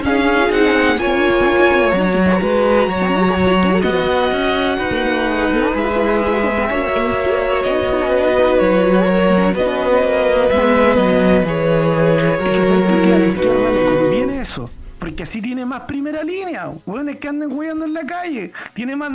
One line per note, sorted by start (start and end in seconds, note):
0.00 0.48 C#4
0.00 0.49 C#4
0.00 0.51 F5
0.06 1.00 G#4
0.49 0.96 C4
0.49 0.96 D#4
0.49 0.98 F#5
0.96 1.91 A#3
0.96 1.93 F4
0.96 2.41 C#5
0.96 1.91 G#5
1.91 2.40 F#3
1.91 5.27 F#4
1.91 3.81 A#5
2.41 2.87 G#3
2.41 2.89 B4
2.87 3.82 F#3
2.87 3.81 C#5
3.81 4.31 B3
3.81 4.76 D#5
3.81 5.73 F#5
4.31 4.78 C#4
4.78 5.73 D#4
4.78 6.68 B4
5.27 5.51 G#4
5.51 5.73 A4
5.73 6.69 G#3
5.73 6.68 G#4
5.73 7.63 E5
6.69 7.64 A#3
6.69 10.51 F#4
6.69 8.09 C#5
7.63 8.60 B3
7.63 8.58 D#5
8.09 9.04 B4
8.59 9.55 F#3
8.59 9.54 C#5
9.06 9.53 A#4
9.53 10.02 B3
9.53 12.38 B4
9.53 10.50 D#5
10.02 10.50 A#3
10.50 10.97 G#3
10.50 11.46 B3
10.50 10.95 E5
10.95 11.43 F#3
10.95 11.43 D#5
11.43 12.38 E3
11.43 12.39 G#4
11.43 13.36 C#5
12.38 13.35 F#3
12.38 12.87 F#4
12.38 13.33 A#4
12.88 13.36 E4
13.36 14.32 B2
13.36 14.31 D#4
13.36 14.32 F#4
13.36 14.31 B4